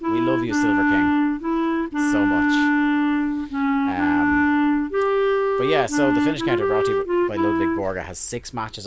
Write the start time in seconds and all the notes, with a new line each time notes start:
0.00 E4
0.47 D4
1.39 E4
1.91 D4
3.48 C#4
3.95 D4
4.90 G4
5.88 D4
6.37 E4
6.46 F4
6.59 G4
7.05 F4
7.33 E4